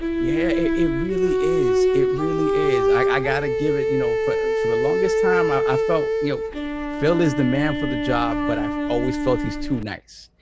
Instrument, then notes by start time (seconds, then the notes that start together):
viola
0.00 E4
1.09 F#4
2.17 G4
3.24 A4
6.53 D4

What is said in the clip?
Yeah, it, it really is. It really is. I, I gotta give it, you know, for for the longest time, I, I felt, you know, Phil is the man for the job, but I've always felt he's too nice.